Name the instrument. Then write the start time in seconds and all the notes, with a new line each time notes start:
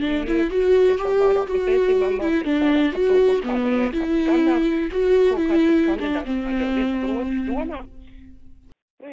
viola
0.00 D4
0.27 E4
0.50 F#4
0.98 G4
1.47 F#4
2.20 E4
2.44 D4
2.92 F#4
3.43 B3
3.92 E4
4.91 F#4
5.36 E4
5.99 D4
6.24 C4